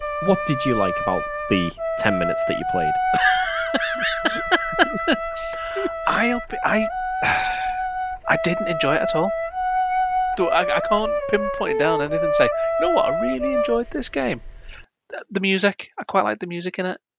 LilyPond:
\new Staff \with { instrumentName = "flute" } { \time 4/4 \tempo 4 = 139 d''1 | e''2 fis''2 | e''1~ | e''2. fis''8 e''8 |
fis''2. e''4~ | e''2 fis''2 | e''8 d''8 e''8 d''8 cis''4 a'4 | d''4 e''2 d''4 | }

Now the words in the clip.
What did you like about the ten minutes that you played? I'll be, I I didn't enjoy it at all. I, I can't pinpoint down anything and say, you know what, I really enjoyed this game. The, the music, I quite like the music in it.